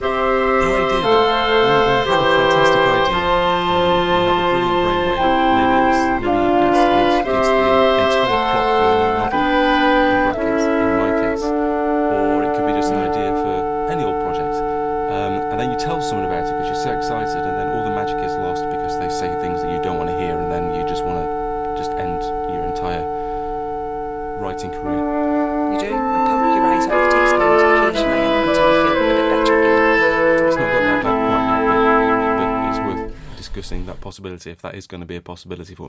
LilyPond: <<
  \new Staff \with { instrumentName = "flute" } { \time 4/4 \tempo 4 = 58 e''4 f''4 g''4 a''4~ | a''4 g''4 f''4 e''4 | fis''4 g''4 e''4 fis''4~ | fis''1~ |
fis''1~ | fis''1~ | fis''4 a''4 d''4 e''8 d''8 | c''4 b'4 a'2 | }
  \new Staff \with { instrumentName = "oboe" } { \time 4/4 c''1~ | c''2~ c''8 b'8 c''4~ | c''4 b'4 a'2~ | a'1~ |
a'1~ | a'1~ | a'2 gis'8 a'8 b'4~ | b'8 a'4 gis'8 e'2 | }
  \new Staff \with { instrumentName = "clarinet" } { \time 4/4 g'4 a'4 g'4 f'4~ | f'4 e'4 f'4 g'4 | a'4 d'4 e'4 d'4~ | d'1~ |
d'1~ | d'1~ | d'4. e'8 f'4 e'4~ | e'4.~ e'16 d'16 c'2 | }
  \new Staff \with { instrumentName = "bassoon" } { \time 4/4 c'4 a4 e4 f4~ | f4 c4 d'4 c'4 | a4 b4 cis'4 d'4~ | d'4 d2.~ |
d1~ | d1 | d'4 c'4 b8 a8 gis8 e8 | a4 e4 a,2 | }
>>